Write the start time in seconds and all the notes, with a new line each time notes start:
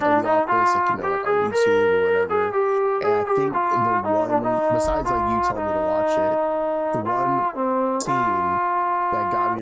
0.00 D4
0.24 D#4
0.47 F4
1.02 G4
1.25 G#4
1.51 A#4
2.29 G#4
2.52 G4
3.03 G#4
3.26 G4
3.53 F4
4.03 D#4
4.29 D4
4.43 D#4
5.04 F4
5.56 D#4
7.05 F4
7.54 C4
8.06 F4